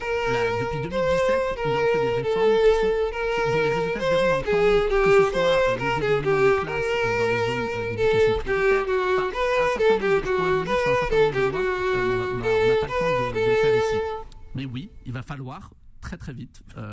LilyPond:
\new Staff \with { instrumentName = "violin" } { \time 4/4 \tempo 4 = 135 ais'2 c''4. ais'8~ | ais'4 a'2 ais'4~ | ais'4 c''4 gis'4 g'4 | c''4 ais'8 gis'8 g'4 ais'4~ |
ais'2 a'4 g'4 | fis'4 b'4 a'8 g'8 fis'4 | b'4 a'8 g'8 fis'2 | a'4 b'4 a'2 | }